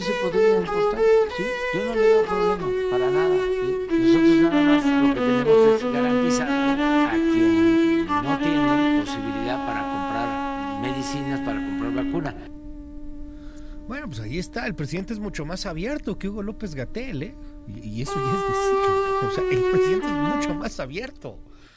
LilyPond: \new Staff \with { instrumentName = "viola" } { \time 4/4 \tempo 4 = 93 b'8 a'8 gis'8 a'8 b'4 a'8 gis'8 | fis'2 e'4 d'8 cis'8 | b8 a8 b4 cis'8 d'8 e'4~ | e'8 d'16 cis'16 d'4 cis'2~ |
cis'2. d'4~ | d'1~ | d'1 | g'2 fis'4 d'4 | }